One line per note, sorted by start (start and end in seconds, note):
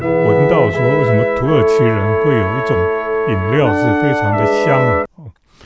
0.00 0.72 E3
0.00 0.72 B3
0.00 0.72 G#4
0.00 1.45 E5
0.72 1.44 G#3
0.72 3.62 E4
0.72 1.43 B4
1.43 3.60 A3
1.43 4.32 A4
1.43 3.63 C#5
3.60 4.32 D4
3.60 5.06 D4
3.60 4.32 F#5
4.32 5.06 G#3
4.32 5.06 B4
4.32 5.05 E5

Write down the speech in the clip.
闻到说，为什么土耳其人会有一种饮料是非常的香啊？